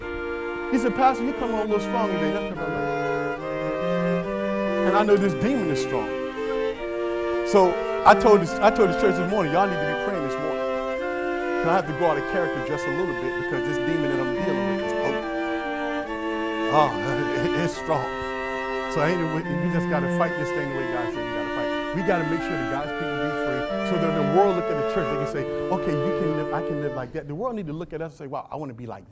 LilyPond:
<<
  \new Staff \with { instrumentName = "clarinet" } { \time 4/4 \tempo 4 = 71 ais'2 dis''4 f''4 | dis''4 d''4 c''2 | d''4 e''4 f''4 g''4 | e''4 f''4 g''4 a''4~ |
a''4 ais''8 a''8 g''4 a''4~ | a''4 ais''2 a''4~ | a''4 ais''4 a''8 g''8 f''4 | e''2 d''2 | }
  \new Staff \with { instrumentName = "violin" } { \time 4/4 f'2 ais'4 b'4 | c''4 b'4 g'4. a'8 | ais'2 c''4 d''4 | c''4. b'8 c''2 |
d''2. cis''4 | d''4 e''2 c''4~ | c''4 d''4 e''4 d''4~ | d''4 cis''4 a'2 | }
  \new Staff \with { instrumentName = "viola" } { \time 4/4 d'2 dis'4 gis'4 | g'4. f'8 dis'2 | f'4 g'4 c'4 g'4~ | g'4 f'4 g'4 f'4~ |
f'2 e'8 d'8 e'4 | f'4 g'2 f'4~ | f'2 e'4 a'4 | ais'4 a'8 g'8 f'2 | }
  \new Staff \with { instrumentName = "cello" } { \time 4/4 ais4. a8 g4 d4 | dis8 f8 g4 c4 c'4 | ais4 a8 g8 a4 b4 | c'4 d'4 e'4 f'4 |
d'4 g8 a8 ais4 a4 | d'4 c'2 f4 | f'8 e'8 d'4 cis'4 d'4 | g4 a4 d2 | }
>>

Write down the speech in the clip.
He said, Pastor, you're coming on a little strong today. That's because I love you. And I know this demon is strong. Amen. So I told, this, I told the church this morning, y'all need to be praying this morning. Because I have to go out of character just a little bit because this demon that I'm dealing with is potent. Oh, it's strong. So we just got to fight this thing the way God said we got to fight. We got to make sure that God's people be free so that the world look at the church, they can say, okay, you can live, I can live like that. The world need to look at us and say, wow, I want to be like